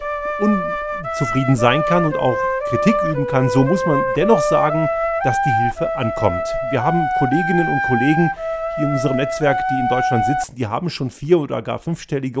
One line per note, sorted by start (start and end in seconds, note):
0.00 1.03 D5
1.03 1.55 E5
1.57 2.09 D5
2.10 2.60 C5
2.60 3.12 D5
3.13 3.65 B4
3.65 4.17 C5
4.19 4.69 D5
4.69 5.20 E5
5.20 5.72 G5
5.76 6.78 E5
6.78 7.29 F#5
7.29 8.34 G5
8.36 9.40 E5
9.40 10.44 F#5